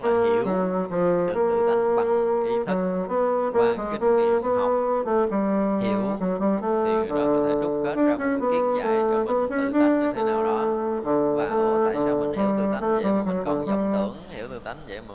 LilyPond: \new Staff \with { instrumentName = "bassoon" } { \time 4/4 \tempo 4 = 136 ais4 fis4 f4 ais4~ | ais2 fis4 b4 | ais8 gis8 ais4 b4. a8 | g2 fis8 g8 a4 |
d2 d'8 cis'8 b4 | a4 b8 cis'8 d'4 a4~ | a4 d4 a4 d4 | g4 a8 g8 fis8 d8 g4 | }